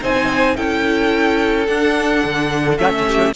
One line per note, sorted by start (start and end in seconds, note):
0.00 0.56 C4
0.00 0.56 D#4
0.00 0.56 C5
0.00 0.56 G#5
0.56 1.68 C#4
0.56 1.67 E4
0.56 3.05 A4
0.56 1.66 G5
1.66 2.78 D4
1.66 2.23 D4
1.66 2.77 F#5
2.24 2.78 D3
2.77 3.33 A3
2.77 3.33 C#4
2.77 3.33 E5
3.05 3.33 G4